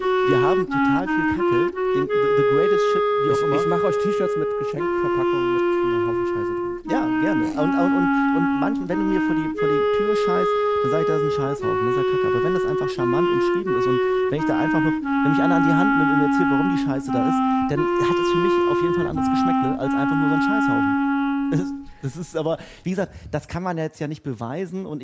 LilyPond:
\new Staff \with { instrumentName = "clarinet" } { \time 4/4 \tempo 4 = 88 fis'4 cis'8 dis'8 f'8 fis'8 gis'4~ | gis'2. f'4~ | f'2 dis'4 cis'4~ | cis'4 dis'4 gis'2~ |
gis'4 fis'2 f'4 | fis'4 dis'4 cis'2~ | cis'4 c'4 f'2 | c'4 cis'2. | }